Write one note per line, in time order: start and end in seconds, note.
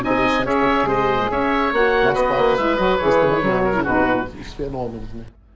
0.00 0.43 C4
0.00 0.43 D#4
0.00 0.45 D#5
0.00 0.46 G#5
0.43 0.85 C#4
0.43 1.72 G#4
0.43 0.87 C#5
0.43 0.89 E5
0.85 1.28 G#3
0.85 1.30 C5
0.85 1.30 D#5
1.30 1.72 C#4
1.30 2.13 C#5
1.30 1.73 E5
1.72 2.14 A#3
1.72 2.57 F#4
1.72 2.15 F#5
2.13 2.36 B3
2.13 3.62 B4
2.13 2.57 D#5
2.37 2.58 A#3
2.57 2.78 G#3
2.57 2.77 E4
2.57 2.76 E5
2.76 2.99 F#3
2.76 2.98 F#4
2.76 2.97 D#5
2.97 3.41 E3
2.97 3.42 G#4
2.97 3.82 C#5
3.41 3.84 F#3
3.41 3.73 F#4
3.64 3.83 A#4
3.73 3.84 E4
3.83 4.27 B2
3.83 4.28 D#4
3.83 4.26 F#4
3.83 4.28 B4